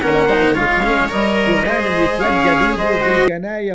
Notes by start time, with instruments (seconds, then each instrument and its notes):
0.00 bassoon A#3, cello C#4, viola A#4, trumpet F#5
0.26 cello D#4, viola C5
0.53 bassoon G#3, cello F4, viola C#5, trumpet F5
0.83 cello C#4
1.08 bassoon G3, cello A#4, trumpet D#5
1.64 bassoon G#3, cello G#4, viola C5
2.19 bassoon C#4, viola C#5, trumpet F5
2.75 bassoon G#3, viola C5, trumpet D#5
3.01 cello F#4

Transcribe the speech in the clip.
على بعض الاتنين وغانم يتلقى بيده بالجناية